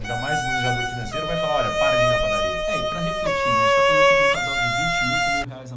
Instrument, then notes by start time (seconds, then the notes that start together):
violin
0.03 F#5
1.12 D#5
3.26 C#5
4.34 F5